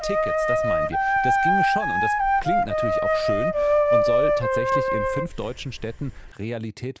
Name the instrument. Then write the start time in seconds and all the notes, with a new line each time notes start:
flute
0.00 D#5
0.91 G5
1.79 G#5
2.19 G5
2.44 F5
2.67 D#5
3.53 D5
4.41 C5